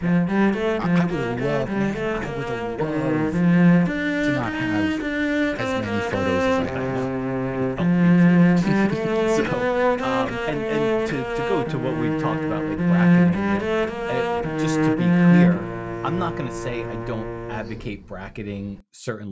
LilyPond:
\new Staff \with { instrumentName = "cello" } { \time 4/4 \tempo 4 = 108 f8 g8 a8 f8 ais8 a8 g8 a8 | ais4 dis4 f4 d'4 | dis'4 d'4 c'8 ais8 c'4 | c2 f4. g8 |
a4 b4 c'8 ais8 a4 | ais4 dis2 f4 | g8 a8 ais4 dis4 f4 | ais,1 | }